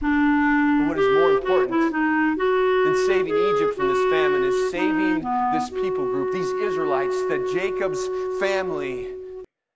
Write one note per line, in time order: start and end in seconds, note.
0.01 0.94 D4
0.94 1.42 G4
1.42 1.65 F#4
1.68 1.90 E4
1.90 2.36 D#4
2.36 3.26 F#4
3.26 3.73 G#4
3.76 4.71 F#4
4.75 5.20 D#4
5.20 5.67 B3
5.68 9.44 F#4